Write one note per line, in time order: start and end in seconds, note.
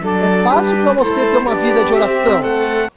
0.00 0.50 F#3
0.00 0.96 D4
0.00 0.50 A4
0.00 0.50 D5
0.50 0.98 G3
0.50 0.98 G4
0.50 0.98 B4
0.98 1.47 A3
0.98 1.46 E4
0.98 1.45 A4
0.98 1.48 C5
1.45 1.96 B3
1.45 1.93 D4
1.45 2.41 G4
1.45 1.94 D5
1.93 2.89 C4
1.93 2.43 C4
1.93 2.42 E5
2.41 2.89 A3
2.41 2.89 A4
2.41 2.89 F#5